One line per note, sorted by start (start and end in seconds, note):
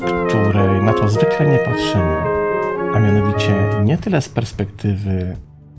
0.00 0.55 F3
0.00 0.53 C4
0.00 0.54 A4
0.00 0.25 F5
0.25 0.52 D#5
0.53 0.83 A#3
0.53 0.81 C#4
0.53 1.09 F4
0.53 1.11 C#5
0.83 1.11 G#3
0.83 1.12 C4
1.13 1.39 F#3
1.13 1.68 A#3
1.13 1.64 A#4
1.13 1.97 D#5
1.39 1.67 F3
1.64 2.21 D#3
1.64 2.74 D#4
1.64 1.92 G#4
1.93 2.21 G4
1.93 2.23 C#5
2.21 2.49 G#3
2.21 3.90 G#4
2.21 2.77 C5
2.51 2.78 F#3
2.74 3.05 F3
2.74 3.85 C#4
2.74 3.32 C#5
3.05 3.32 C#3
3.32 3.89 G#2
3.32 3.88 D#5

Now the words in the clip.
której na to zwykle nie patrzymy, a mianowicie nie tyle z perspektywy